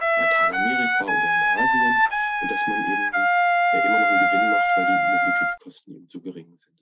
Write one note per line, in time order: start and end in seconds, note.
0.00 0.52 E5
0.52 1.03 F#5
1.06 1.57 G#5
1.57 2.09 A5
2.10 3.12 G#5
3.12 5.58 F5